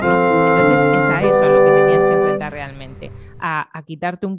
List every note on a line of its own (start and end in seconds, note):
0.00 0.28 F3
0.00 1.18 C4
0.00 1.20 A4
0.00 1.21 F5
0.28 0.58 E3
0.59 1.19 D3
1.18 2.41 G3
1.18 2.38 B3
1.18 2.40 G4
1.18 2.42 D5